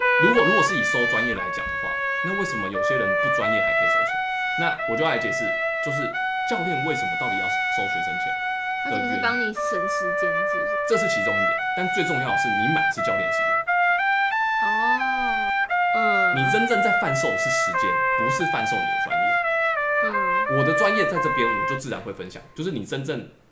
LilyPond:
\new Staff \with { instrumentName = "trumpet" } { \time 4/4 \tempo 4 = 88 b'8 cis''8 d''4 cis''2 | d''4 e''4 fis''4 e''4~ | e''4 fis''2.~ | fis''2 d''2 |
e''4 fis''4 g''4 e''4 | f''8 g''8 a''4 g''4 f''4 | g''8 f''8 e''4 c''4 g''4 | f''8 e''8 d''8 c''8 d''4 c''4 | }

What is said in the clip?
如果如果是以收专业来讲的话，那为什么有些人不专业还可以收钱？那我就要来解释，就是教练为什么到底要收学生钱？他其实是帮你省时间，是不是？这是其中一点，但最重要的是你买是教练时间，哦，嗯，你真正在贩售是时间，不是贩售你的专业。嗯我的专业在这边，我就自然会分享。就是你真正